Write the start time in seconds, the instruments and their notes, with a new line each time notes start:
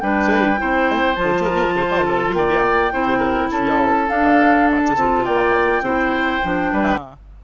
0.00 bassoon G3, clarinet D4, oboe B4, flute G5
0.57 bassoon C4, clarinet E4, oboe C5
1.15 bassoon F3, clarinet F4, flute A5
1.43 oboe A#4
1.76 oboe C5
2.05 oboe A4
2.33 bassoon A#3, oboe D5, flute G5
2.91 bassoon C4, clarinet E4, oboe C5
3.18 oboe A#4
3.51 bassoon C#4, oboe A4, flute A5
4.07 clarinet D4, bassoon D4, flute F5
4.67 flute A5
4.96 bassoon C4, clarinet F4
5.24 bassoon A#3, oboe D5, flute G5
5.81 bassoon C4, clarinet E4, oboe C5
6.42 bassoon F3, clarinet D4
6.71 bassoon G3, oboe B4